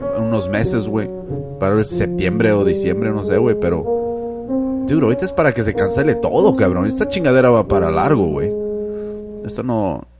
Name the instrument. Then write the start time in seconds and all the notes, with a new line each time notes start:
tuba
0.00 C#4
0.62 F#3
1.29 C#3
1.91 F3
2.59 G3
3.21 G#3
3.84 A#3
4.48 C4
5.07 C#4
5.74 A#3
6.39 C4
7.00 C#4
7.68 G3
8.30 G#3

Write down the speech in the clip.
Unos meses, güey. Para el septiembre o diciembre, no sé, güey. Pero. Dude, ahorita es para que se cancele todo, cabrón. Esta chingadera va para largo, güey. Eso no.